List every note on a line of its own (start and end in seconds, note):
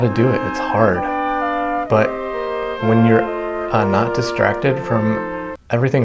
0.00 0.92 C4
0.00 0.97 D#4
0.00 0.92 C5
0.00 0.93 G#5
0.92 1.86 B3
0.92 1.89 D4
0.92 1.85 D5
0.92 1.40 G5
1.40 1.85 F5
1.85 2.31 C4
1.85 2.80 G4
1.85 3.70 C5
1.85 2.77 D#5
2.31 2.77 A#3
2.77 3.69 A3
2.77 5.08 F4
2.77 3.25 F5
3.25 3.71 D#5
3.70 4.62 A#3
3.70 4.62 A#4
3.70 4.65 D5
4.62 5.54 F3
4.62 5.56 A4
4.62 5.56 C5
5.08 5.54 D#4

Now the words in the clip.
to do it. It's hard. But when you're uh, not distracted from everything